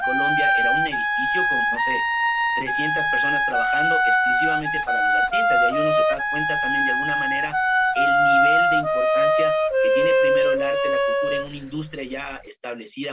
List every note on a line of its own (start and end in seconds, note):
0.00 0.88 G5
0.90 1.76 G#5
1.76 2.64 A#5
2.65 3.51 G#5
3.51 4.62 F#5
4.62 4.84 G#5
4.86 5.30 F#5
5.30 5.71 F5
5.71 6.15 D#5
6.17 7.49 G#5
7.51 7.94 F#5
7.94 8.82 F5
8.82 9.71 D#5
9.71 10.57 C5
10.57 11.45 C#5